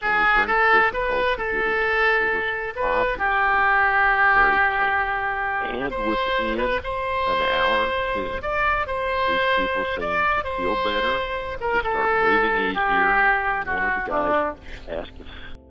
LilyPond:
\new Staff \with { instrumentName = "oboe" } { \time 4/4 \tempo 4 = 132 gis'4 a'4 b'4 a'4~ | a'2 b'4 g'4~ | g'1~ | g'4 c''4. b'8 c''4~ |
c''2~ c''8 d''4 c''8~ | c''2 d''4 c''4~ | c''4. ais'8 a'2 | g'2 fis'4 d'4 | }